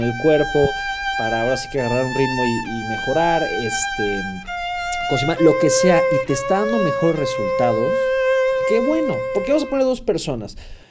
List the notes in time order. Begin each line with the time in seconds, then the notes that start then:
0.00 G5
1.77 A5
2.65 G5
4.47 F5
5.36 C5
6.28 C#5
7.15 C5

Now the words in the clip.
el cuerpo para ahora sí que agarrar un ritmo y, mejorar, este, ¿cómo se llama? Lo que sea, y te está dando mejores resultados, qué bueno, porque vamos a poner dos personas.